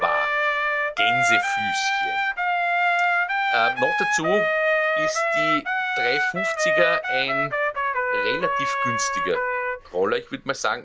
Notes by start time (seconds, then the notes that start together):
0.00 D5
0.97 F5
1.42 G5
2.36 F5
3.28 G5
3.75 G#5
4.23 D#5
5.14 E5
5.64 F#5
6.35 E5
6.56 D#5
7.03 F#5
7.27 E5
7.51 D5
7.75 C#5
7.94 B4
8.40 C#5
9.34 B4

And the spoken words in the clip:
war. Gänsefüßchen. Äh, noch dazu ist die 350er ein relativ günstiger Roller. Ich würde mal sagen,